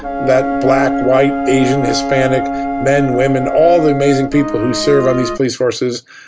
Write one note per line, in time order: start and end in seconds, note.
0.00 1.07 C#4
0.00 4.29 C#4
0.00 5.37 G#4
0.00 4.30 F5
1.08 3.21 C#3
3.21 4.29 C#4
4.30 5.38 G#3
4.30 4.82 D#4
4.30 5.37 D#5
4.82 5.36 F4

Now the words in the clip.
that black, white, Asian, Hispanic, men, women, all the amazing people who serve on these police forces